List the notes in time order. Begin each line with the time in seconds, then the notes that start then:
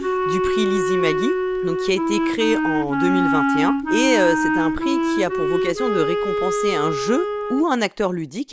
0.00 F#4
1.94 E4
2.36 D#4
2.88 C#4
3.83 D#4
4.77 E4
5.26 F#4
5.74 G#4